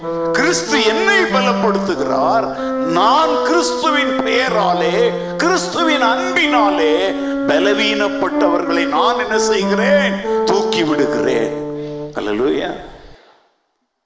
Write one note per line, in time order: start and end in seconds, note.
0.00 0.64 E3
0.65 1.28 A3
1.28 1.91 G3
1.91 2.55 C3
2.55 3.19 C4
3.19 3.83 B3
3.83 4.47 C4
4.47 5.74 F3
5.76 6.40 C4
6.40 7.01 D4
7.01 8.29 C#4
8.29 8.61 D4
8.61 8.92 C#4
8.92 9.24 B3
9.28 9.59 A3
9.59 10.22 G3
10.22 10.84 A3
10.84 12.12 D3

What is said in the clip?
கிறிஸ்து என்னை பலப்படுத்துகிறார். நான் கிறிஸ்துவின் பெயராலே கிறிஸ்துவின் அன்பினாலே பலவீனப்பட்டவர்களை நான் என்ன செய்கிறேன்? தூக்கி விடுகிறேன். அல்லேலூயா.